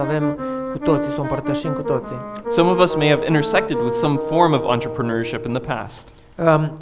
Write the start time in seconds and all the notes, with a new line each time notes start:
0.00 D#4
0.19 D4
0.36 C4
0.80 D4
1.21 D#4
1.43 D4
1.63 C4
1.83 A#3
2.01 G#3
2.43 A#3
2.87 D#3
3.28 A3
3.71 A#3
4.11 D#3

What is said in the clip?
avem cu toții, să o împărtășim cu toții. Some of us may have intersected with some form of entrepreneurship in the past. Um,